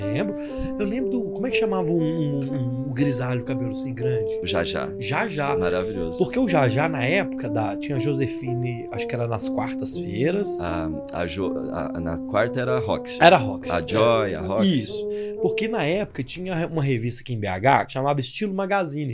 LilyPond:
\new Staff \with { instrumentName = "tuba" } { \time 4/4 \tempo 4 = 121 d'4 c'4 g4 a4 | b4 c'4 b4 c'4 | a4 g2 a4 | b4 c'2 d'4 |
e'4 f'4 ais4 c'4 | f4 f'8 dis'8 cis'4 c'4~ | c'4 b8 a8 b4 c'8 b8 | a8 g8 fis4 gis4 a4 | }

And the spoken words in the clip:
Lembro. Eu lembro do. Como é que chamava um, um, um grisalho, cabelo assim grande? O Jajá. Jajá. Maravilhoso. Porque o Jajá, na época, da, tinha a Josefine, acho que era nas quartas-feiras. A, a, jo, a, na quarta era a Roxy. Era a Roxy. A Joy, é. a Roxy. Isso. Porque na época tinha uma revista aqui em BH que chamava Estilo Magazine.